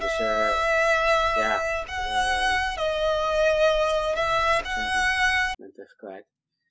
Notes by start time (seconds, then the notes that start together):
0.00 E5
1.88 F#5
2.77 D#5
4.15 E5
4.64 F#5